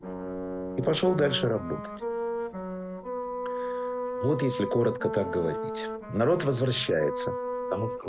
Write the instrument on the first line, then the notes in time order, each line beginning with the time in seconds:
bassoon
0.01 F#2
1.01 F#3
1.53 G#3
1.99 A#3
2.52 F#3
3.02 B3
4.99 A3
6.00 G#3
6.97 B3